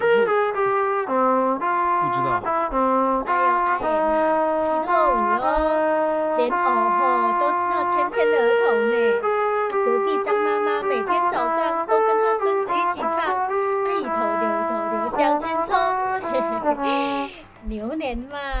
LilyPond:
\new Staff \with { instrumentName = "trombone" } { \time 4/4 \tempo 4 = 111 ais'8 gis'8 g'4 c'4 f'4~ | f'8 e'8 c'4 f'4 dis'4~ | dis'4 f'4 dis'2 | f'2. ais'4~ |
ais'4 gis'4 g'4 gis'4 | g'8 f'8 e'4 a'4 g'8 f'8 | e'8 fis'8 g'4 e'2 | d'8 e'8 fis'4 e'8. d'16 cis'4 | }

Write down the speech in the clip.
不，不知道。哎呦，阿妍呐，你落伍喽，连哦吼都知道芊芊的儿童呢。啊，隔壁张妈妈每天早上都跟她孙子一起唱，啊，一头牛一头牛向前冲，嘿嘿嘿，牛年嘛，